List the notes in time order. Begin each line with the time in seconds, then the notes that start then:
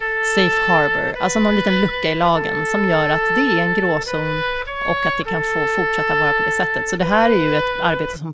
0.00 A4
1.14 B4
2.34 A4
4.06 B4
4.66 C#5
5.25 A4
7.00 B4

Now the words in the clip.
safe harbor, alltså någon liten lucka i lagen som gör att det är en gråzon och att det kan få fortsätta vara på det sättet. Så det här är ju ett arbete som